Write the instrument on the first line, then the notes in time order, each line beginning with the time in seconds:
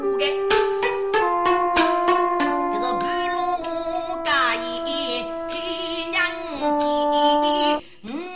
trombone
0.00 G4
1.20 F4
3.59 E4
6.59 D4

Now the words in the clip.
的，就是半路家业开娘家。五